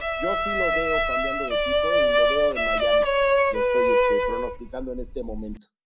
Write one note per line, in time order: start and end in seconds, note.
0.00 1.50 E5
1.50 2.51 D5
2.55 2.79 E5
2.79 3.04 D5
3.04 3.53 C#5
3.53 4.55 B4